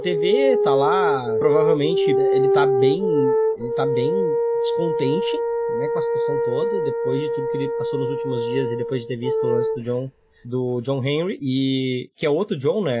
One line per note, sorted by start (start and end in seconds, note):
0.00 1.19 G#4
1.23 1.80 A4
1.80 2.98 G4
2.98 3.58 A4
3.59 9.22 A#4
9.22 9.81 A4